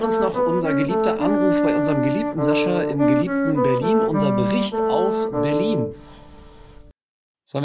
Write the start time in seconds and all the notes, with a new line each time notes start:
0.00 A3
0.33 B3
0.62 C#4
0.87 A3
1.18 D4
2.35 D3
2.97 D4
3.25 C#4
3.54 B3
3.80 A3
4.13 G3
4.70 A3
5.30 D3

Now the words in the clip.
uns noch unser geliebter Anruf bei unserem geliebten Sascha im geliebten Berlin, unser Bericht aus Berlin. Sollen